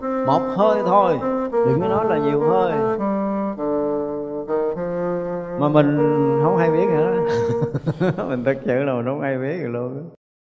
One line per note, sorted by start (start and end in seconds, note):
0.00 0.59 C4
0.59 1.18 B3
1.19 1.49 C4
1.51 1.78 A#3
1.78 2.38 A3
2.38 2.68 A#3
2.68 2.97 A3
2.97 3.56 G3
3.56 4.45 D3
4.47 4.74 D#3
4.74 5.93 F3
5.95 7.73 A#3